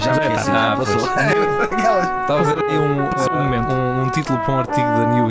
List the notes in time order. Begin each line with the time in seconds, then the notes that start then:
0.00 D#4
0.42 C#4
0.85 G#4
1.04 F#4
1.27 G#4
1.70 F#4
2.35 G#4
2.44 A4
2.57 G#4
2.97 F#4
4.25 E4
4.69 D4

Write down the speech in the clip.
Já me é esqueci, tarde. já Ah, passou. Aquelas- Estava a ver aí um, eh, um, um título para um artigo da New